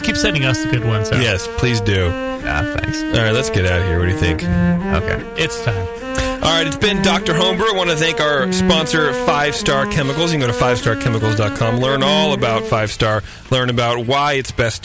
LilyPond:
\new Staff \with { instrumentName = "cello" } { \time 4/4 \tempo 4 = 150 d'4 dis'4 a4 ais4~ | ais4 c'4 d'4 dis'4 | a4 ais4 dis4 f4 | g8 a8 ais2 c'4 |
cis'4 g4 a4 ais4~ | ais4 fis4 b4. ais8 | gis4 ais4 b4 cis'4 | d'8 cis'8 b8 a8 g4 a4 | }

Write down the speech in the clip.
Keep sending us the good ones. Out. Yes, please do. Yeah, thanks. All right, let's get out of here. What do you think? Okay. It's time. All right, it's been Dr. Homebrew. I want to thank our sponsor, Five Star Chemicals. You can go to fivestarchemicals.com, learn all about Five Star, learn about why it's best